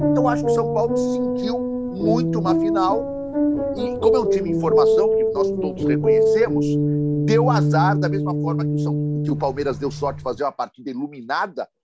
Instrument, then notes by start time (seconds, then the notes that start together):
tuba
0.00 D4
0.43 A#3
0.88 B3
2.00 E3
2.45 E4
2.88 C#4
3.33 D4
3.56 C#4
3.77 B3
4.00 A3
4.23 G3
4.44 E3
4.68 A3
5.34 G3
5.55 F#3
5.80 D3
6.02 A3
6.46 D3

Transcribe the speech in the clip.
Eu acho que o São Paulo sentiu muito uma final, e como é um time em formação, que nós todos reconhecemos, deu azar, da mesma forma que o, São, que o Palmeiras deu sorte de fazer uma partida iluminada,